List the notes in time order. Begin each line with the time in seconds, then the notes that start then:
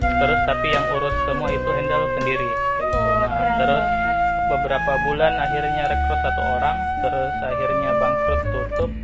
0.01 F5
0.47 D#5
0.94 C#5
1.43 C5
2.33 C#5
2.80 D#5
3.29 F5
4.67 G#5
5.17 F#5
7.49 D5
8.44 C#5
8.70 D5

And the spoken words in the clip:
terus tapi yang urus semua itu handle sendiri kayak gitu. Oh, nah keren terus banget beberapa bulan akhirnya rekrut satu orang terus akhirnya bangkrut tutup